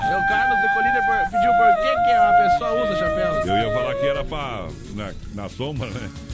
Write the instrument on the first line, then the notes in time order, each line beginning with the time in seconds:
flute
0.00 G5
1.32 F5
1.75 D#5
1.95 F5
2.60 D#5
3.46 F5
3.63 D#5
3.84 C#5